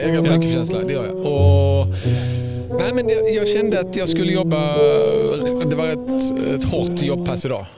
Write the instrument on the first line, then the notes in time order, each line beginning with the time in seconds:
tuba
0.01 E3
0.67 F#3
1.35 F#2
2.03 B2
2.70 B3
3.03 A3
3.35 G#3
3.70 F#3
4.04 E3
4.74 A3
5.38 B3
6.06 C4
6.75 F3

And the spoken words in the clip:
Jag går på Ja. känsla, det gör jag. Och, nej, men det, jag kände att jag skulle jobba, det var ett, ett hårt jobbpass idag.